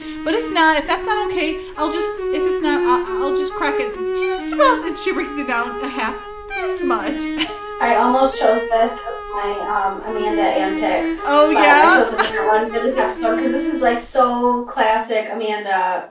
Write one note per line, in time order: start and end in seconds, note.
0.00 0.84 D#4
0.84 1.72 F#4
1.75 2.17 G#4
2.17 2.61 F#4
2.62 3.06 F4
3.06 3.50 F#4
3.50 3.93 G#4
3.94 4.38 F#4
4.38 4.81 D#4
4.81 6.56 G#4
6.56 6.77 F#4
6.77 6.99 F4
6.99 7.43 D#4
7.45 8.32 G#4
8.32 8.73 A#4
8.73 10.04 G#4
10.07 10.29 F#4
10.29 10.50 E4
10.50 10.94 D#4
10.97 11.17 E4
11.17 11.72 G#4
11.72 11.82 F#4
11.82 12.04 E4
12.08 12.14 F#4
12.14 12.25 G#4
12.29 12.69 A4
12.69 12.91 G#4
12.93 13.14 F#4
13.16 14.03 E4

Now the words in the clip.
but if not, if that's not okay, I'll just, if it's not, I'll, I'll just crack it just about. And she brings it down a half this much. I almost chose this as my um, Amanda antic. Oh yeah. I chose a different one for this episode because this is like so classic Amanda.